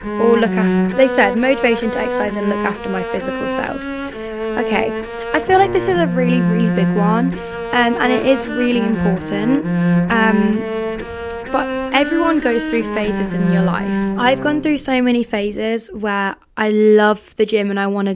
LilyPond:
\new Staff \with { instrumentName = "cello" } { \time 4/4 \tempo 4 = 131 gis4 fis4 b4 ais4 | b4 gis4 ais4 c'4 | cis'4 a2 ais4 | ais,4 f2. |
ais4. a8 ais8 d'8 g8 f8 | dis4 f4 g4 a4 | ais4 c'4 d'4 dis'4 | gis8 g8 f4 g4 c4 | }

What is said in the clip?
or look after, they said, motivation to exercise and look after my physical self. Okay, I feel like this is a really, really big one, um, and it is really important. Um, everyone goes through phases in your life. I've gone through so many phases where I love the gym and I want to